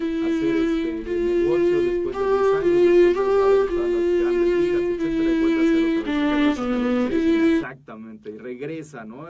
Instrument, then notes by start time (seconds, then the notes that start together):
viola
0.00 E4
1.06 F4
2.13 G4
2.62 F4
3.14 G4
3.69 F4
4.98 E4
6.06 D4
6.56 B3
7.11 E4